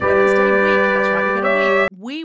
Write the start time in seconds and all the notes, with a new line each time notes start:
0.00 G3 G4 B4 D5
1.41 C#5 E5